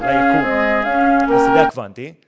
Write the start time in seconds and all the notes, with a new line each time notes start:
0.00 C#4 G#4 F5
0.41 G#3 C4 D#5
0.84 C#4 F5
1.27 A#3 A#4 G5